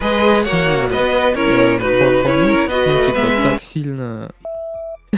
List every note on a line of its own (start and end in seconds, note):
0.00 0.46 G#3
0.00 0.45 G#4
0.00 0.44 B4
0.00 0.43 D#5
0.43 0.90 A#3
0.43 1.35 F#4
0.43 0.88 C#5
0.43 0.88 F#5
0.90 1.34 B3
0.90 1.34 B4
0.90 1.35 D#5
1.34 1.79 C#4
1.34 1.80 E4
1.34 1.79 A#4
1.34 1.78 C#5
1.78 2.25 D#4
1.78 2.25 F#4
1.78 2.22 B4
1.78 2.46 B4
2.25 2.66 C#4
2.25 2.70 E4
2.25 2.68 C#5
2.47 2.68 A#4
2.66 2.88 B3
2.66 3.14 F#4
2.66 3.57 B4
2.66 3.13 D#5
2.92 3.14 A3
3.14 3.58 G#3
3.14 3.35 B3
3.14 3.58 E5
3.35 3.57 C#4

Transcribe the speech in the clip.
сильно э, бомбануть, ну, типа, так сильно